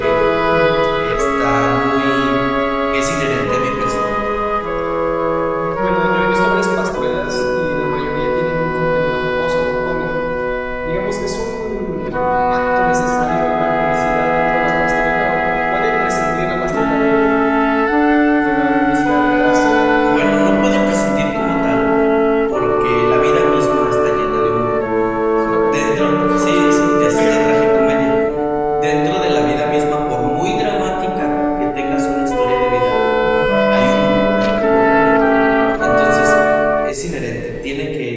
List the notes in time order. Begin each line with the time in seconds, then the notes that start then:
0.00 E3 G#4 B4 E5
1.17 C#4 C#5
3.45 G#3 B4 D#5
4.61 E3 C#5
5.75 F#3 F#4 A#4
6.92 B2 B4 D#5
12.11 B3 F#4
13.26 E3 G#4 E5
16.71 A3 C#4 A4
17.86 D4 F#5
18.43 C#4
19.04 B3 B4
19.62 A3
20.17 G3 E5
21.31 A3 C#4 A4
22.50 D3 F#4 D5
24.80 A3 E4 C#5
25.96 F#3 D4 D5
26.55 D3
27.12 A3 E5
27.72 C#4
28.26 D3 D4 F#5
31.16 D4
31.73 C#4
32.30 B3 B4
32.88 A3
33.47 G3 E5
34.59 A3 C#4 A4
35.19 G4
35.76 D3 A3 F#4 D5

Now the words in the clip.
que está muy que es inherente a mi personalidad? Bueno, yo he visto varias pastorelas y la mayoría tienen un contenido jocoso, ¿no? cómico. Digamos que es un acto necesario la comicidad dentro de la pastorela o puede prescindir la pastorela de, de la comicidad, de la gracia. Bueno, no puede prescindir como tal porque la vida misma está llena de humor. Dentro, sí, es una tragicomedia dentro de la vida misma, por muy dramática que tengas una historia de vida, hay un humor de por medio, ¿no? Entonces, es inherente, tiene que